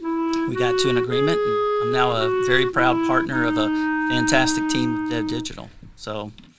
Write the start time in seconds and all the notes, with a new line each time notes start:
0.00 E4
0.52 F#4
1.07 G#4
2.16 F#4
2.73 E4
3.28 D#4